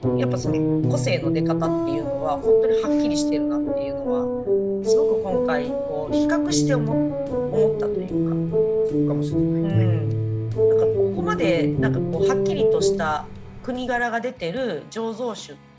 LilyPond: \new Staff \with { instrumentName = "tuba" } { \time 4/4 \tempo 4 = 148 b,4 dis4 b,4 e4 | e'4 cis'4 a4 d'4~ | d'4 cis'4 b4 g4 | a4 b4 cis'4 d'4 |
d4 d'8 cis'8 b8 a8 gis8 fis8 | e4 a4 d4 e4 | a,2 a4 g8 f8 | e8 d8 c8 f8 g4 a8 g8 | }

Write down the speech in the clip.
やっぱその個性の出方っていうのは本当にはっきりしてるなっていうのはすごく今回こう比較して思思ったというか。そうかもしれない。うん、なんかここまでなんかこうはっきりとした国柄が出てる醸造酒